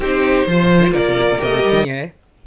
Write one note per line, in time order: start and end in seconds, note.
0.00 0.45 C4
0.00 0.48 D#4
0.00 0.46 G4
0.00 0.94 C5
0.46 0.91 F3
0.46 1.38 F4
0.46 0.92 C5
0.91 1.37 A#3
0.91 1.85 A#4
0.91 1.41 D5
1.38 1.64 A3
1.38 1.84 G4
1.38 1.85 D#5
1.64 1.85 G3